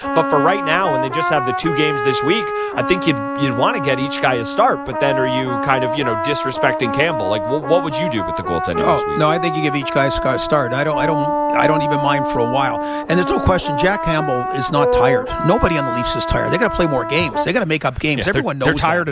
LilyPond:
\new Staff \with { instrumentName = "trombone" } { \time 4/4 \tempo 4 = 110 cis'4. dis'8 f'8 fis'8 gis'4~ | gis'4 cis'2.~ | cis'4 dis'4 cis'8 dis'8 e'4 | dis'8 cis'8 dis'4 cis'8 dis'8 e'8 fis'8 |
gis'4 fis'4 e'2 | d'1 | cis'4 d'8 e'8 fis'4 b4 | e'2.~ e'8. d'16 | }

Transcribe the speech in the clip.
But for right now, when they just have the two games this week, I think you'd you'd want to get each guy a start. But then are you kind of you know disrespecting Campbell? Like well, what would you do with the goaltending oh, this week? No, I think you give each guy a start. I don't I don't I don't even mind for a while. And there's no question, Jack Campbell is not tired. Nobody on the Leafs is tired. They got to play more games. They got to make up games. Yeah, Everyone knows they're tired that.